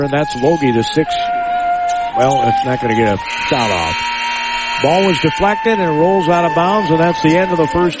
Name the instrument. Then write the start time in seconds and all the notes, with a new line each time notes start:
flute
0.00 G#5
1.05 F5
2.12 G5
2.62 G#5
3.16 A#5
5.24 A5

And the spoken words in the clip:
and that's Logie, the six. Well, it's not going to get a shot off. Ball was deflected and rolls out of bounds, and that's the end of the first